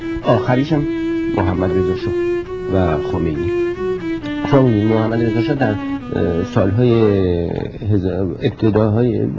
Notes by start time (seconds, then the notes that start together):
0.00 E4
0.23 F#4
0.46 D#4
0.67 E4
1.54 F#4
2.00 F4
2.45 F#4
3.35 F4
3.75 F#4
4.01 E4
4.21 D4
4.65 D#4
5.13 E4
5.57 C#4
6.00 B3
6.88 A#3